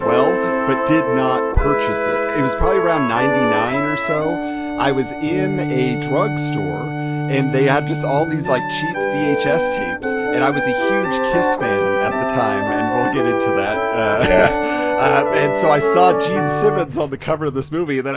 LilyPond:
<<
  \new Staff \with { instrumentName = "trumpet" } { \time 4/4 \tempo 4 = 114 a'2. b'4~ | b'4 cis''4 d''4 e''4 | fis''1~ | fis''1 |
a''4 g''2 fis''4 | g''4 a''4 g''4 a''4~ | a''4 g''2 fis''4~ | fis''4 e''4. d''4. | }
  \new Staff \with { instrumentName = "horn" } { \time 4/4 e'2. b'4~ | b'4 a'4 gis'4 a'4~ | a'1~ | a'1~ |
a'4 b'2 a'4 | b'4 c''4 b'4 e''4 | d''8 c''8 b'4 a'2 | b'2 a'2 | }
  \new Staff \with { instrumentName = "trombone" } { \time 4/4 c'2. e'4~ | e'2 d'4 e'4 | d'1~ | d'1~ |
d'1~ | d'8 g'4 fis'8 g'2 | fis'4 g'4 e'4 d'4~ | d'2 cis'4 fis'4 | }
  \new Staff \with { instrumentName = "tuba" } { \time 4/4 a4 c'4 a4 gis4~ | gis4 a4 b4 cis'4 | d'2 d2~ | d2.~ d8 e8 |
fis4 g8 a8 b4 c'8 d'8 | b8 e'8 c'8 d'8 g4 c'4 | d'4 e'4 cis'4 d'8 cis'8 | b8 a8 g4 a4 d4 | }
>>